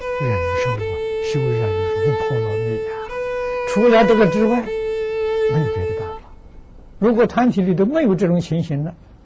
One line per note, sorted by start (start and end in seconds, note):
0.00 0.77 B4
0.78 3.08 A4
3.08 4.62 B4
4.65 6.19 A4